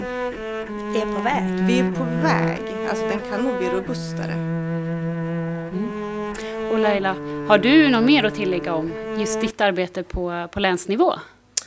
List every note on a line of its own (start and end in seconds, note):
0.00 0.32 B3
0.35 0.66 A3
0.67 1.30 G#3
1.33 1.92 F#3
1.92 2.56 E3
2.57 3.19 A3
3.19 3.82 B3
3.86 5.72 E3
5.72 6.35 G#3
6.36 6.98 A3
6.98 8.87 D3
8.88 9.51 A3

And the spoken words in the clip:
vi är på väg. Vi är på mm. väg. Alltså den kan nog bli robustare. Mm. Och Laila, har du något mer att tillägga om just ditt arbete på, på länsnivå?